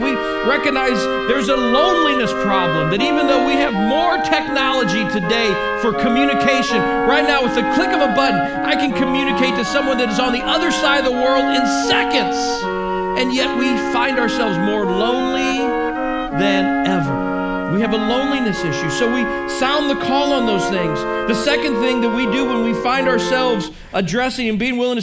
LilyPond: <<
  \new Staff \with { instrumentName = "flute" } { \time 4/4 \tempo 4 = 81 dis''2 d''4 dis''4 | f''4 g''4 gis''2 | f''4 fis''4 gis''8 fis''8 f''8 fis''8 | gis''4 fis''2 f''4 |
fis''4 ais''4 gis''2 | fis''2 f''4 dis''4~ | dis''4 cis''2 f''4 | dis''4 cis''8 c''2~ c''8 | }
  \new Staff \with { instrumentName = "oboe" } { \time 4/4 ais'4 c''4 d''4 c''4 | ais'2 gis'4 c''4 | cis''2 gis'2 | cis''2 c''4 gis'4 |
ais'2 gis'2 | ais'8 c''8 cis''8 dis''8 gis'4 ais'4 | gis'2.~ gis'8 ais'8 | c''4 ais'2 a'4 | }
  \new Staff \with { instrumentName = "clarinet" } { \time 4/4 g'1 | f'4 dis'2 gis'4~ | gis'4 cis'4 dis'4 cis'8 dis'8 | f'4 dis'8 cis'8 dis'4 cis'4~ |
cis'4 fis'4 f'4 dis'4 | f'4 dis'4 cis'2 | c'4 f'2.~ | f'2 fis'4 f'8 dis'8 | }
  \new Staff \with { instrumentName = "bassoon" } { \time 4/4 dis'4 c'4 b4 c'4 | d'4 dis'4 c'4 gis4 | cis'4 ais4 c'4 cis'4 | f8 fis8 gis2 cis'4 |
ais4 fis4 cis'4 c'4 | ais8 gis8 ais8 c'8 cis'4 fis4 | gis4 cis2 cis'4 | a4 ais4 dis4 f4 | }
>>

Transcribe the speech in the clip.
We recognize there's a loneliness problem that even though we have more technology today for communication, right now with the click of a button, I can communicate to someone that is on the other side of the world in seconds. And yet we find ourselves more lonely than ever. We have a loneliness issue. So we sound the call on those things. The second thing that we do when we find ourselves addressing and being willing to